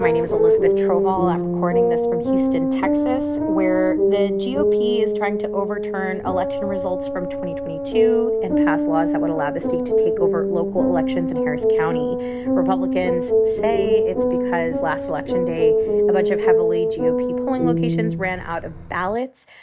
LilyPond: \new Staff \with { instrumentName = "tuba" } { \time 4/4 \tempo 4 = 106 ais8 a8 g4 f4 ais4 | c'4 d'4 dis'4 g4 | gis2. cis'4~ | cis'2 a4 d'4~ |
d'8 cis'8 b8 a8 g4 c'4 | b8 a8 b4 c'4 b8 a8 | gis16 g16 a8 b4 cis'4 b8 a8 | gis4 a4 b4 e4 | }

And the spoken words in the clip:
My name is Elizabeth Trovall. I'm recording this from Houston, Texas, where the GOP is trying to overturn election results from 2022 and pass laws that would allow the state to take over local elections in Harris County. Republicans say it's because last election day, a bunch of heavily GOP polling locations ran out of ballots.